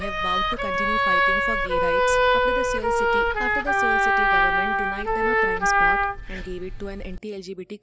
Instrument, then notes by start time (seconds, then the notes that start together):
oboe
0.00 D#5
0.57 C#5
1.69 B4
2.82 A#4
3.34 G#4
3.66 G4
5.05 A4
5.60 G4